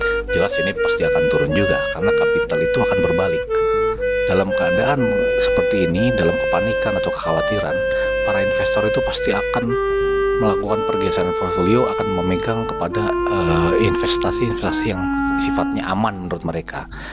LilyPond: \new Staff \with { instrumentName = "clarinet" } { \time 4/4 \tempo 4 = 121 ais'8 b'8 cis''8 ais'8 b'4 cis''4 | ais'4 b'2 a'4 | b'4 c''4 b'2 | c''2~ c''8 d''4 c''8~ |
c''2~ c''8 b'4 g'8~ | g'4. a'2~ a'8~ | a'2 f'2~ | f'4. dis'8 cis'2 | }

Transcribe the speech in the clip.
jelas ini pasti akan turun juga karena kapital itu akan berbalik. Dalam keadaan seperti ini, dalam kepanikan atau kekhawatiran, para investor itu pasti akan melakukan pergeseran portfolio akan memegang kepada eh, investasi-investasi yang sifatnya aman menurut mereka.